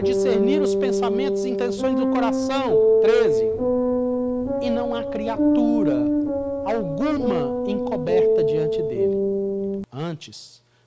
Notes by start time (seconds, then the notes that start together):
0.00 G3
1.77 C4
2.67 A3
3.57 B3
4.45 C#4
5.35 D4
6.25 C#4
7.19 B3
8.06 A3
8.94 G3